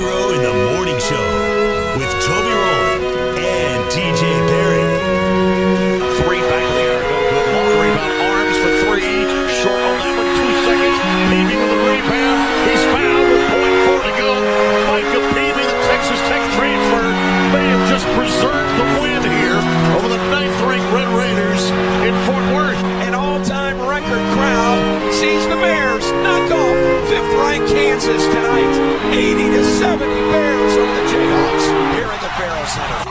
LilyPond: <<
  \new Staff \with { instrumentName = "violin" } { \time 4/4 \tempo 4 = 60 dis''4 e''4 fis''8 e''8 dis''4 | cis''2 dis''4 f''4 | fis''4 gis''2. | fis''4 f''4 dis''4 f''4~ |
f''4 fis''8 e''8 dis''8 e''8 fis''4 | cis''1 | dis''4 c''4 cis''8 c''8 ais'8 gis'8 | ais'4 gis'4 b'4 ais'4 | }
  \new Staff \with { instrumentName = "violin" } { \time 4/4 b'2 cis''4 b'4~ | b'4 ais'4 b'2 | ais'4 dis''4 cis''4. c''8 | ais'4 gis'8 ais'8 c''4 cis''4~ |
cis''8 b'8 ais'4 fis'2~ | fis'1 | ais'4 gis'8 c''8 ais'8 gis'4. | g'4 dis'4 gis'4. g'8 | }
  \new Staff \with { instrumentName = "viola" } { \time 4/4 fis'4 gis'4 fis'2 | gis'4 fis'2 gis'4 | fis'2 f'4 dis'4 | cis'8 dis'8 f'8 fis'8 gis'2 |
cis'2 dis'8 cis'8 b4 | ais1 | dis'2 f'4 ais4 | dis'8 cis'8 b4 dis'4 e'8 dis'16 cis'16 | }
  \new Staff \with { instrumentName = "cello" } { \time 4/4 b4 gis4 ais4 b4 | e4 fis4 b4 ais8 gis8 | dis'4 cis'8 b8 cis'4 fis8 gis8 | ais8 c'8 cis'4 gis4 cis'8 b8 |
ais8 gis8 fis4 b,8 cis8 dis8 e8 | fis1 | g4 gis4 cis4 dis4~ | dis4 gis,4 gis4 cis8 dis8 | }
>>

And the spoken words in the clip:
Row in the Morning Show with Toby Rowland and TJ Perry. Three back of the iron, no good. Long rebound, arms for three. Short on that one, two seconds. Peavy with a rebound. He's fouled with point four to go. Micah Peavy, the Texas Tech transfer, may have just preserved the win here over the ninth-ranked Red Raiders in Fort Worth. An all-time record crowd sees the Bears knock off fifth-ranked Kansas tonight. 80 to 70 Bears over the Jayhawks here in the Barrow Center.